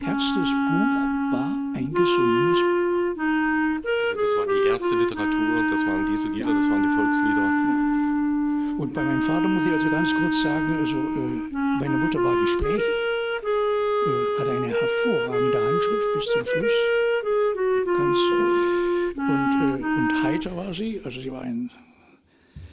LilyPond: \new Staff \with { instrumentName = "clarinet" } { \time 4/4 \tempo 4 = 94 cis'2. f'4~ | f'4 dis'4 ais'8 gis'8 g'8 f'8 | dis'2 d'2~ | d'2 dis'2~ |
dis'2 cis'8 dis'8 f'8. gis'16 | ais'4 gis'2 ais'4 | gis'4. ais'16 b'16 ais'4 gis'8 fis'8 | f'2 cis'4 dis'4 | }